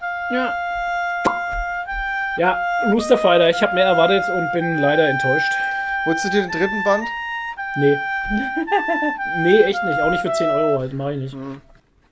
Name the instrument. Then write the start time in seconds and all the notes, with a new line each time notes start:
clarinet
0.00 F5
1.85 G5
2.41 F5
2.96 D#5
3.51 F5
4.58 G5
6.47 A5
7.00 A#5
7.56 G5
8.66 A5
9.17 G5
9.71 F5
10.24 E5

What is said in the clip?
Ja. Ja, Rooster Fighter, ich habe mehr erwartet und bin leider enttäuscht. Holst du dir den dritten Band? Nee. nee, echt nicht. Auch nicht für 10 Euro halt, mach ich nicht. Mhm.